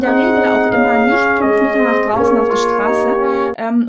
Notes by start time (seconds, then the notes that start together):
0.00 C4 D#4 G#4 F#5
0.71 C#4 F5
1.08 C#4
1.41 G#3 D#5
1.77 C4
2.14 A#3 C#4 C#5
2.48 F4
2.82 D#4 G4
3.17 C#4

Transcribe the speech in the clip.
der Regel auch immer nicht Punkt Mitternacht draußen auf der Straße ähm,